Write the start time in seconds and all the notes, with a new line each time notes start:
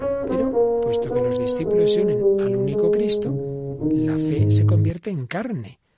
0.00 C#4
0.29 C4
0.52 A#3
1.09 B3
1.65 G#3
2.19 G3
2.71 G#3
3.25 C#3
3.80 D#3
4.36 G#2